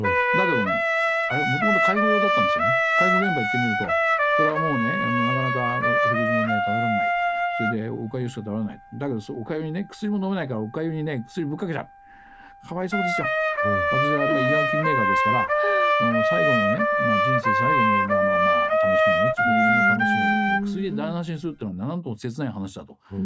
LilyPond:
\new Staff \with { instrumentName = "trumpet" } { \time 4/4 \tempo 4 = 93 b'4 e''4 fis''8 e''8 d''4 | e''4 fis''4 e''8 d''8 cis''4~ | cis''4 d''8 dis''8 f''2 | g''1~ |
g''1 | f''8 dis''8 d''4 dis''4 c''4 | d''4 dis''4 d''4 c''4 | d''4 dis''4 f''4 g''4 | }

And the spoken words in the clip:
ど。うんだけどね、あれ、もともと介護用だったんですよね。介護現場行ってみると、それはもうね、なかなか食事もね、食べられない。それで、おかゆしか食べられない。だけど、おかゆにね、薬も飲めないから、おかゆにね、薬ぶっかけちゃう。かわいそうですよ。うん私はやっぱり医薬品メーカーですから、最後のね、まあ、人生最後の、まああの、まあ、楽しみにね、食事の楽しみを薬で台無しにするっていうのは、なんとも切ない話だと。